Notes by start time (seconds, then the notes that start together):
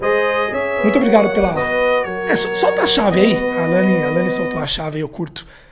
0.00 G#3 G#4 C5 D#5
0.51 C#4 C#5 E5
0.77 B3
1.00 A#3 F#4 F#5
1.54 B3 B4 D#5
2.04 F#3 A#4 C#5
3.10 B3 B4 D#5